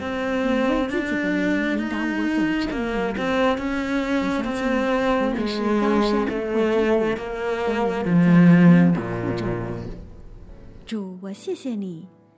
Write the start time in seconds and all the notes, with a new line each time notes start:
0.00 C4
0.89 D4
1.78 D#4
2.70 A#3
3.17 C4
3.57 C#4
4.44 C4
5.37 G#3
6.28 A3
7.16 A#3
8.05 F3
8.97 A#2